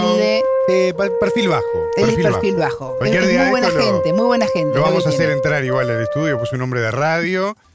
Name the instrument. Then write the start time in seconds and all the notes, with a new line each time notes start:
horn
0.00 C5
0.94 A#4
2.85 C5
5.65 D5